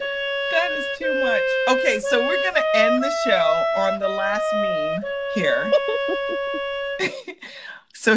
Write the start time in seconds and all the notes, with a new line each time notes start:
0.00 C#5
1.00 C5
2.02 C#5
2.52 D#5
2.99 E5
4.00 D#5
5.01 C#5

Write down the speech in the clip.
That is too much. Okay, so we're gonna end the show on the last meme here. so